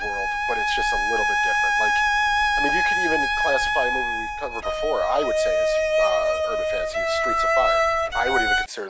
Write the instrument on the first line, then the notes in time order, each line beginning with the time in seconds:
violin
0.00 G#5
4.62 D#5
6.93 E5
8.11 F#5